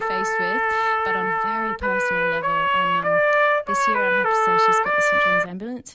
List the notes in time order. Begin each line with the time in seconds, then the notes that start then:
0.00 A4
1.81 B4
2.42 C#5
3.03 D5
3.66 C#5
3.94 B4
4.24 A4
4.84 D5